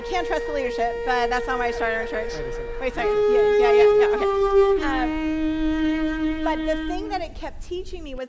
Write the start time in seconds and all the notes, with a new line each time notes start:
0.00 A#4
2.99 G#4
4.19 G4
4.77 D#4